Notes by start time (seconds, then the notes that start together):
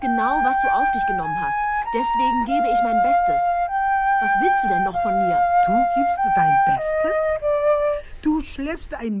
0.00 G5
1.21 G#5
1.84 A#5
2.46 F5
3.67 G5
4.92 F5
6.16 G5
6.76 D#5
7.41 D5